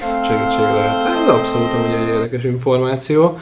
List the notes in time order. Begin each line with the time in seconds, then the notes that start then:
0.00 A3 C4 C5 F5
1.12 D#5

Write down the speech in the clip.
segítség lehet. Ez abszolút amúgy egy érdekes információ.